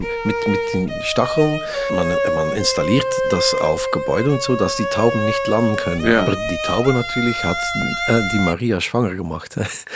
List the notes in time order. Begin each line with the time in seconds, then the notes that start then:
0.01 A#4
0.88 D#5
1.73 C#5
2.57 C5
4.29 C#5
5.99 D#5
6.85 F5